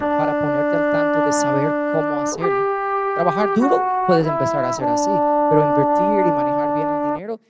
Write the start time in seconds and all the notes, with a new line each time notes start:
0.00 D4
2.41 G4
3.61 F#4
4.21 E4
4.79 D4